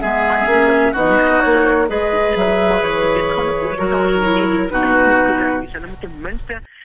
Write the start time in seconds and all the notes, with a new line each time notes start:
0.00 G#3 B3 G#4 E5
0.45 A#3 C#4
0.92 B3 D#4 F#4 D#5
1.40 A#3 C#5
1.88 G#3 G#4 B4 D#5
2.35 F#3 E5
2.82 E3 C#5
3.77 F#3 F#4 A#4
4.22 E4
4.68 B2 D#4 F#4 B4